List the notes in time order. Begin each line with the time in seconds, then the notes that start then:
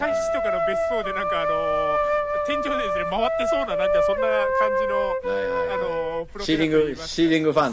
0.00 E5
1.02 D5
3.15 E5
3.68 D5
4.17 C5
5.22 B4